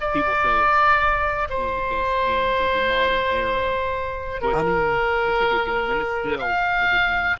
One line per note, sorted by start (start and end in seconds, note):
0.00 1.48 D5
1.49 4.41 C5
4.41 6.38 A#4
6.38 7.36 F5